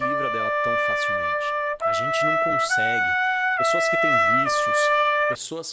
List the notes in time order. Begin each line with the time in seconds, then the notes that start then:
0.00 D5
1.80 E5
2.69 F#5
3.57 E5
4.44 D5